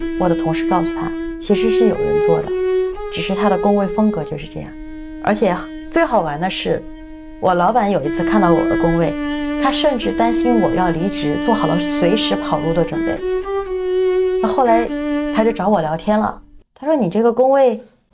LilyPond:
\new Staff \with { instrumentName = "viola" } { \time 4/4 \tempo 4 = 123 e'2. fis'4 | gis'4 fis'4 gis'2~ | gis'4 dis'2.~ | dis'1~ |
dis'8 e'2 d'4.~ | d'8 e'2 d'4.~ | d'2~ d'8 e'8 fis'8 g'8 | fis'2 e'8 d'4. | }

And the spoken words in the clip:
我的同事告诉他，其实是有人坐的，只是他的工位风格就是这样。而且最好玩的是，我老板有一次看到我的工位，他甚至担心我要离职，做好了随时跑路的准备。那后来。他就找我聊天了。他说：“你这个工位